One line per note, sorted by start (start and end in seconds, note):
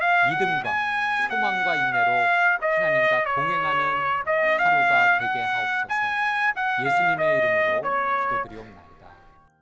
0.00 0.30 F5
0.30 0.63 F#5
0.64 1.29 G#5
1.29 1.92 F#5
1.92 2.58 F5
2.61 3.25 D#5
3.25 4.23 C#5
4.26 4.58 D#5
4.58 5.20 F5
5.20 5.85 F#5
5.88 6.53 G#5
6.55 6.84 F#5
6.84 7.17 F5
7.17 7.83 D#5
7.83 8.48 C#5